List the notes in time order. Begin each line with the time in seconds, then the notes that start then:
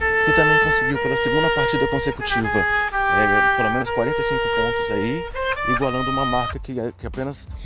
0.00 A4
0.94 A#4
2.20 G#4
2.29 G4
2.43 G#4
2.91 G4
3.85 A#4
5.34 C5
5.55 D5
5.80 D#5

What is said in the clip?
que também conseguiu pela segunda partida consecutiva é, pelo menos 45 pontos aí, igualando uma marca que, é, que apenas